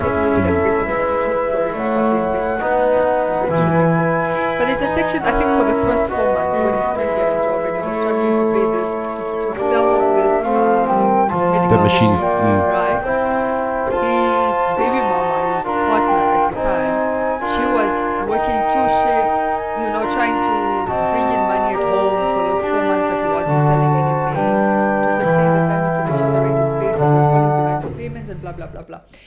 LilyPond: <<
  \new Staff \with { instrumentName = "flute" } { \time 4/4 \tempo 4 = 69 e''2 fis''2 | gis''2 fis''8 e''8 dis''4 | e''4 cis''2 d''8 e''8 | f''8 g''8 a''4 g''2 |
a''2 ais''8 g''8 gis''4~ | gis''4 g''4. gis''8 ais''4 | a''4 ais''4 a''2 | g''2 e''4 fis''4 | }
  \new Staff \with { instrumentName = "horn" } { \time 4/4 gis'8 a'8 b'4 cis''4 b'4~ | b'2 ais'4 b'4~ | b'4 a'2 g'4 | a'8 ais'8 c''4 d''4 c''4~ |
c''2 ais'4 c''4 | ais'1 | dis''4 d''2~ d''8 c''8 | b'2 a'2 | }
  \new Staff \with { instrumentName = "trombone" } { \time 4/4 e'2. dis'4 | e'4. dis'8 e'4 fis'4 | e'2. d'4 | c'4 f'2 e'4 |
f'4 fis'4 f'4 dis'4 | f'4 dis'2 f'4 | fis'4 g'2 fis'4 | d'4 e'2 d'4 | }
  \new Staff \with { instrumentName = "double bass" } { \time 4/4 cis'4 gis4 a4 b4 | e4 e'8 dis'8 cis'4 b8 a16 b16 | gis4 a2 ais4 | a8 g8 f4 ais4 c'4 |
f'4 dis'4 d'4 c'4 | d'4 dis'2 d'4 | c'4 ais8 c'8 d'4 d4 | g4 e4 cis4 d4 | }
>>